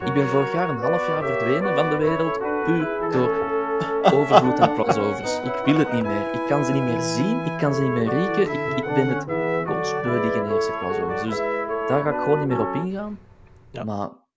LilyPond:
<<
  \new Staff \with { instrumentName = "trumpet" } { \time 4/4 \tempo 4 = 149 cis''2 d''4 e''4 | d''4 cis''4 b'4. a'8~ | a'2 e''4 fis''4~ | fis''2. gis''4~ |
gis''2. cis''4 | d''4 e''4 fis''4 e''4 | d''2 cis''4. d''8 | e''4 cis''4 b'4 a'4 | }
  \new Staff \with { instrumentName = "horn" } { \time 4/4 ais'2 b'4 cis''4 | b'4. a'4. gis'4 | a'1 | cis''4 b'2.~ |
b'2. a'4~ | a'2. gis'4 | a'4 b'4 a'2 | b'4 a'4 fis'2 | }
  \new Staff \with { instrumentName = "trombone" } { \time 4/4 fis'2. g'4 | fis'4 e'4 fis'4 e'8. d'16 | cis'2. d'4 | cis'4 dis'8 e'8 fis'8 dis'8 e'4~ |
e'1 | fis'4 e'4 d'8 cis'8 b4 | fis'4 e'2 fis'4 | e'2 d'4 cis'4 | }
  \new Staff \with { instrumentName = "tuba" } { \time 4/4 fis2 b4 ais4 | b4 cis'4 d'8 b8 e'8 e8 | a2. d'4 | ais4 b8 cis'8 dis'8 b8 e'4~ |
e'4 e2 a8 gis16 g16 | fis8 e8 d8 cis8 d4 e4 | fis4 gis4 a4 gis8 fis8 | gis4 a4 b4 fis4 | }
>>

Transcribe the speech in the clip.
Ik ben vorig jaar een half jaar verdwenen van de wereld, puur door overvloed aan crossovers. Ik wil het niet meer. Ik kan ze niet meer zien, ik kan ze niet meer rieken. Ik, ik ben het kotsbeu, die crossovers. Dus daar ga ik gewoon niet meer op ingaan. Ja. Maar